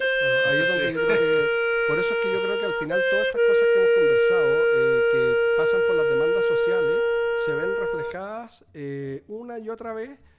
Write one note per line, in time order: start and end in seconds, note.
0.00 0.93 C5
0.94 2.86 A#4
2.89 3.34 C5
3.34 8.14 A#4